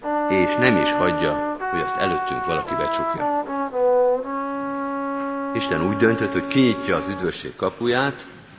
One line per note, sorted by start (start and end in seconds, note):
0.03 1.59 D4
1.59 2.65 F#4
2.66 3.18 E4
3.18 3.45 D4
3.46 3.71 C#4
3.71 4.22 B3
4.22 7.27 C#4